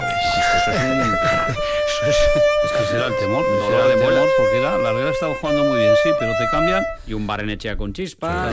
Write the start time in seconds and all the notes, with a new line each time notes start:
0.00 F5
0.75 E5
1.54 D5
3.08 C5
5.44 D5
6.19 E5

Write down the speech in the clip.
Ya. No, eso es un. Eso es, Es que ese era el temor, Dolor de temor, porque era, la Real estaba jugando muy bien, sí, pero te cambian, Y un Barrenechea con chispa.